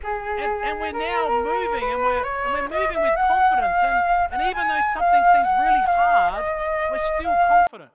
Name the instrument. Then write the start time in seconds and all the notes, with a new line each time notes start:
flute
0.03 G#4
0.92 A#4
1.80 B4
2.23 C#5
2.70 D#5
2.93 E5
3.16 F#5
3.61 F5
4.30 F#5
4.53 G#5
4.98 F5
5.43 F#5
5.86 F5
6.32 D#5
7.23 F5